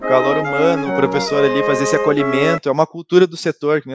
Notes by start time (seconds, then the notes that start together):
0.00 C4 D#4 G#4 D#5
0.44 C#4 F5
0.64 F#5
0.76 G#5
0.85 F#3 A#4 F#5
1.12 F5
1.26 G#3 G#4 C5 D#5
2.14 C#4 C#5 E5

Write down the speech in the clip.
Calor humano, o professor ali fazer esse acolhimento, é uma cultura do setor, que eu